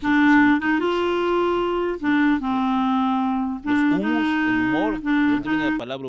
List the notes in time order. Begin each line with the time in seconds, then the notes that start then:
0.02 D4
0.60 D#4
0.79 F4
1.99 D4
2.39 C4
3.63 D4
4.00 D#4
5.01 D4
5.42 D#4